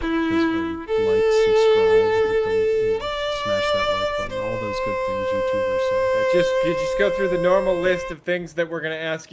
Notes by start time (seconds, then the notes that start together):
0.01 E4
0.86 A4
3.00 D5
4.29 C5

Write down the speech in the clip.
because like, subscribe, hit them, you know, smash that like button. All those good things YouTubers say. Yeah, Just you just go through the normal list of things that we're gonna ask